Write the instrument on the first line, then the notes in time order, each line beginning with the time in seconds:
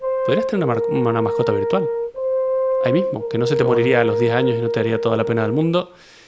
horn
0.00 C5
0.54 A#4
2.14 C5
3.19 A#4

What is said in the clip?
podrías tener una, mascota virtual. Ahí mismo, que no se te bueno. moriría a los 10 años y no te haría toda la pena del mundo,